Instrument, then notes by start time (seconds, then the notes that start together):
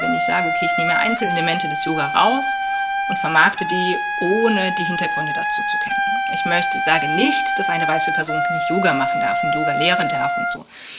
trumpet
0.00 F5
1.18 G5
3.55 G#5
5.89 G5
8.26 F5